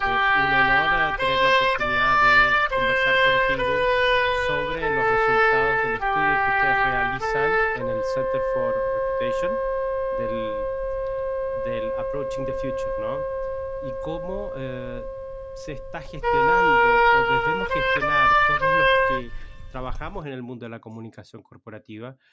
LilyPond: \new Staff \with { instrumentName = "oboe" } { \time 4/4 \tempo 4 = 100 g'2 c''4 d''4~ | d''8 c''4. b'2 | a'2 g'2 | a'4 c''2.~ |
c''1~ | c''1~ | c''2. ais'4~ | ais'4. c''8 d''4 c''4 | }